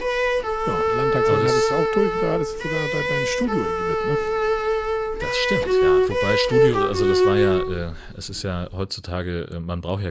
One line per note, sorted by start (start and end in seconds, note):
0.00 0.42 B4
0.42 2.60 A4
2.60 3.47 B4
3.47 5.21 A4
5.21 5.64 B4
5.65 6.09 F#4
6.10 6.50 B4
6.50 6.72 A4
6.73 6.92 G4
6.92 7.79 F#4